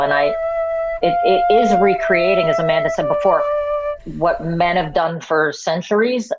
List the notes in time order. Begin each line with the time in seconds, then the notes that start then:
0.00 E5
1.00 F5
1.97 E5
2.99 D5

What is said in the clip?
And I, it, it is recreating, as Amanda said before, what men have done for centuries.